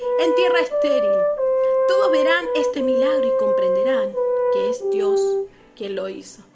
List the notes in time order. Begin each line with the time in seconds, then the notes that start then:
0.00 B4
0.70 D5
1.37 C5
2.41 B4
2.77 C5
4.13 B4
4.80 G4